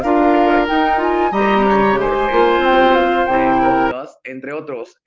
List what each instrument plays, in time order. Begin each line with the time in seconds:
0.00 bassoon D4, clarinet F4, oboe A#4, flute F5
0.67 clarinet D#4, bassoon D#4, flute G5
0.97 clarinet F4, flute G#5
1.31 bassoon G3, clarinet G4, oboe D#5, flute A#5
1.68 oboe C#5
1.96 bassoon G#3, oboe C5, flute G#5
2.31 bassoon A#3, clarinet F4
2.58 bassoon C4
2.65 flute G5
2.94 flute F5
3.25 bassoon C3, clarinet E4, flute G5
3.62 oboe A#4